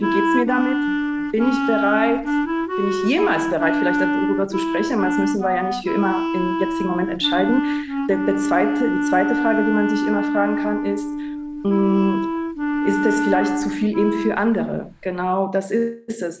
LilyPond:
\new Staff \with { instrumentName = "clarinet" } { \time 4/4 \tempo 4 = 134 e'4 d'2 cis'4~ | cis'4 d'8 e'8 fis'4 e'4 | d'2 e'4 d'4 | b4 e'2. |
d'4. cis'8 d'2~ | d'1~ | d'2 e'2 | d'2. e'4 | }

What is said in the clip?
Wie geht es mir damit? Bin ich bereit? Bin ich jemals bereit, vielleicht darüber zu sprechen? Das müssen wir ja nicht für immer im jetzigen Moment entscheiden. Der, der zweite, die zweite Frage, die man sich immer fragen kann, ist, mh, hm, ist es vielleicht zu viel eben für andere. Genau, das ist es.